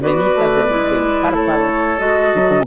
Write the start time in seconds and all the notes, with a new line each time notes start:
0.00 B3 F#4 B4 D5
0.34 A3
0.68 G#3 E4
1.32 A3 A4 C#5
1.97 G#3 F#4 D#5
2.35 F#3